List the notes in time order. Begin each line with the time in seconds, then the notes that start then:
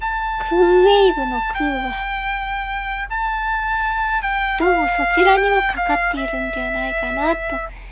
0.00 A5
1.54 G5
3.09 A5
4.22 G5
4.61 F5
5.37 G5
5.76 F5
6.16 E5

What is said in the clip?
クーウェイブのクーは、どうもそちらにもかかっているんではないかなと